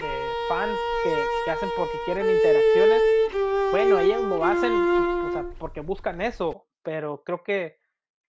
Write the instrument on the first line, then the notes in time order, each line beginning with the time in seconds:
violin
0.00 A#4
2.19 A4
3.32 G4
4.40 F4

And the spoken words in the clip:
fans que, hacen porque quieren interacciones, bueno, ellos lo hacen porque buscan eso, pero creo que,